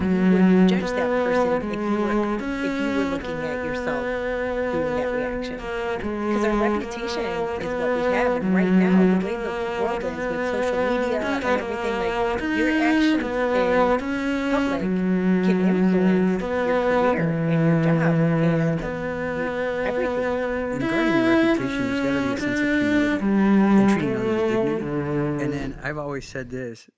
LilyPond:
\new Staff \with { instrumentName = "cello" } { \time 4/4 \tempo 4 = 75 fis4 b4 gis4 cis'4 | b2. ais8 gis8~ | gis8 ais4 b4 fis4 ais8~ | ais8 b4. cis'16 b16 ais4 dis'8~ |
dis'8 b4 cis'4 fis4.~ | fis8 b4 e2 b8~ | b2 e'4 cis'4 | d'4 g4 a4 d4 | }